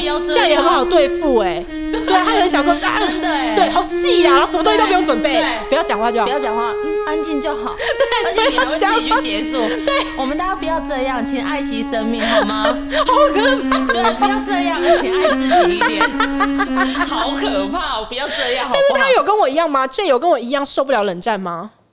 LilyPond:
\new Staff \with { instrumentName = "viola" } { \time 4/4 \tempo 4 = 108 f'2. dis'4~ | dis'8 d'8 dis'2 f'4 | dis'2 gis'2~ | gis'2 ais'4 dis'4~ |
dis'2. cis'4~ | cis'2.~ cis'8 dis'8 | cis'8 c'8 ais8 c'8 cis'8 f'8 fis'8 c'8 | f'8 dis'8 cis'4 c'8 cis'16 dis'16 cis'4 | }